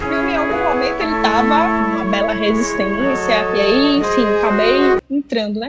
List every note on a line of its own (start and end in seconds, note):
0.00 0.49 C#4
0.00 3.01 E4
0.00 0.97 G#4
0.00 3.00 C#5
0.52 1.00 B3
0.99 2.50 A3
0.99 1.99 A4
2.00 4.00 C#5
2.51 3.01 G#3
3.01 4.00 F#3
3.01 4.01 A4
3.01 4.99 D#5
4.00 4.99 G#3
4.00 4.49 G#4
4.00 4.99 C5
4.49 4.99 F#4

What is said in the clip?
filme em algum momento, ele tava numa bela resistência, e aí, enfim, acabei entrando, né?